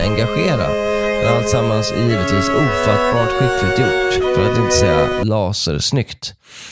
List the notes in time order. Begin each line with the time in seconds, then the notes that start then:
0.00 G#3 G#4 C5 D#5
2.08 C#4 C#5 E5
2.65 B3
3.16 A#3 F#4 F#5
4.20 B3 B4 D#5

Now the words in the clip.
engagera. Men alltsammans är givetvis ofattbart skickligt gjort, för att inte säga lasersnyggt.